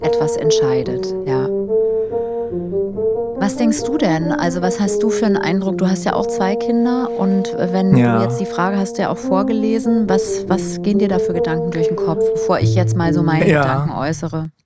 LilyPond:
\new Staff \with { instrumentName = "tuba" } { \time 4/4 \tempo 4 = 143 ais4 a4 fis4 g4 | a4 ais4 f8 g8 a8 ais8 | c'8 d'8 ais8 dis'8 d'8 c'8 ais8 gis8~ | gis8 g4 f4 ais4.~ |
ais1~ | ais2 c'4. ais8 | a8 g8 f4 g8 a8 ais4 | a8 g8 a4 a,4 d4 | }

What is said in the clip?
etwas entscheidet. Ja. Was denkst du denn? Also, was hast du für einen Eindruck? Du hast ja auch zwei Kinder und wenn ja. du jetzt die Frage hast, ja auch vorgelesen, was, was gehen dir da für Gedanken durch den Kopf, bevor ich jetzt mal so meine ja. Gedanken äußere?